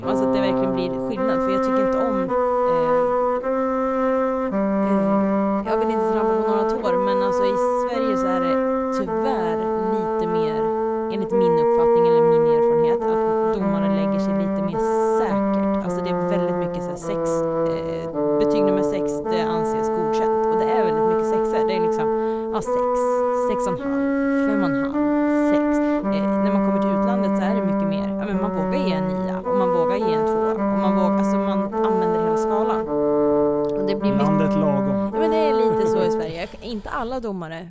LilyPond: \new Staff \with { instrumentName = "bassoon" } { \time 4/4 \tempo 4 = 53 c4 c'4 b4 c'4 | g4 a4 b4 c'4 | a2 ais4. a8 | g4 a8 g8 f4 e4 |
d4 a2. | b4 cis'4 d'4 g4~ | g4 fis4 b8 a8 g4 | a4 d4 g4 a4 | }